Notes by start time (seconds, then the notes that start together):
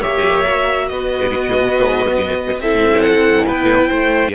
0.00 A#3 G4 C#5 E5
0.45 F#4
0.88 B3 B4 D#5
2.59 C4 E4 A4 E5
3.01 F#5
3.46 B3 B4 G5
3.87 A3 C5